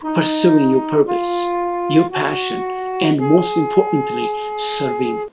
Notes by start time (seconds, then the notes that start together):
0.02 D#4
1.04 F4
2.09 F#4
3.16 G#4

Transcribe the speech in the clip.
pursuing your purpose, your passion, and most importantly, serving